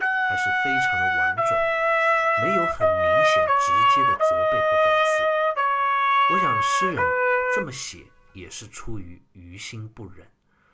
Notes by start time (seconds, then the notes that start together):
0.00 F#5
1.36 E5
2.79 D#5
3.47 C#5
4.19 D#5
5.56 C#5
6.96 B4